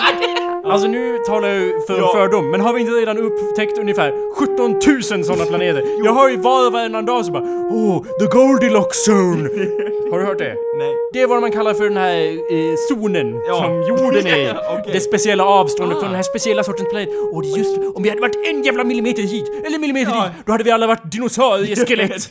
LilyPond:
\new Staff \with { instrumentName = "horn" } { \time 4/4 \tempo 4 = 97 f'4 g'8 ais'4 a'8 ais'4~ | ais'4 gis'2 g'4 | gis'2 fis'4 f'4~ | f'4 c''4. ais'8 gis'4~ |
gis'4 ais'4 gis'2 | ais'4 gis'8 ais'8 c''4 cis''8 dis''8 | gis'2 cis''8 c''8 ais'8 gis'8 | g'4 gis'2. | }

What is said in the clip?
redan... Alltså nu talar jag för Ja. fördom, men har vi inte redan upptäckt ungefär 17 000 sådana planeter? jag har ju var och varannan dag så bara Åh, the Goldilocks zone! har du hört det? Nej. Det är vad man kallar för den här eh, zonen Ja. som jorden är. Ja, okej. Det speciella avståndet Ah. från den här speciella sortens planet. Och det är just om vi hade varit en jävla millimeter hit, eller millimeter Ja. dit, då hade vi alla varit dinosaurieskelett.